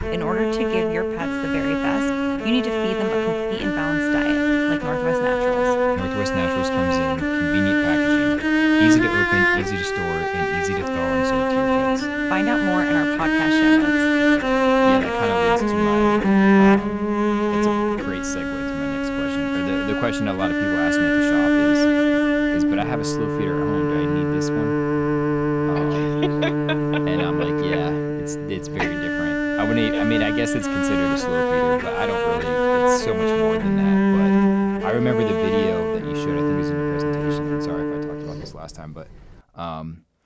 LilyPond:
\new Staff \with { instrumentName = "cello" } { \time 4/4 \tempo 4 = 50 a4 cis'4 a4 d'4 | b4 c'4 d'4 dis'8 f'8 | g'4 c'4 d'4 dis'8 d'8 | c'8 ais8 gis8 g8 gis4 cis'4~ |
cis'4 d'2 d4~ | d1 | d'4. cis'8 b8 ais8 b8 a8 | g4 a4 d2 | }